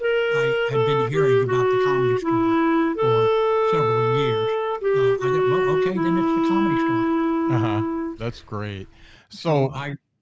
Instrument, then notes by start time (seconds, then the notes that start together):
clarinet
0.00 A#4
0.71 A4
1.13 G4
1.45 F#4
2.21 E4
2.95 A4
4.80 G4
5.18 F#4
5.93 E4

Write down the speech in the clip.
I had been hearing about the comedy store for several years, uh, I thought, well, okay, then it's the comedy store. Uh huh. That's great. So, so I